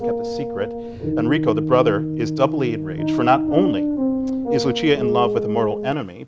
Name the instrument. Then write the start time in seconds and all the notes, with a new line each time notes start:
tuba
0.00 A#3
1.02 D#3
2.98 D#4
3.47 D4
3.96 C4
4.44 A#3
4.94 G#3